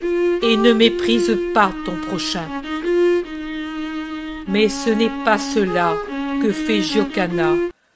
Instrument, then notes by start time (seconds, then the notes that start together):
viola
0.01 F4
0.41 G4
0.81 F4
1.59 D#4
2.45 C#4
2.63 D#4
2.83 F4
3.24 D#4
4.46 C#4
5.66 G#4
6.07 C#4
6.50 D#4
6.89 C#4
7.09 D#4
7.30 F4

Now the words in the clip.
et ne méprise pas ton prochain. Mais ce n'est pas cela que fait Giocana.